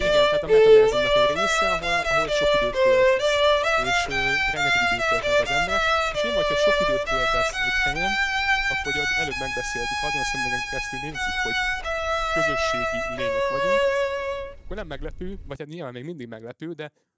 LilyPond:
\new Staff \with { instrumentName = "violin" } { \time 4/4 \tempo 4 = 132 d''4 a'4 d''4 e''4 | f''8 e''8 d''4 c''4 d''4 | e''8 f''8 g''4 f''4 e''8 d''8 | f''8 e''4 d''2 e''8~ |
e''8 fis''4 g''2 fis''8~ | fis''8 gis''2.~ gis''8~ | gis''8 fis''4. e''2~ | e''4 cis''2. | }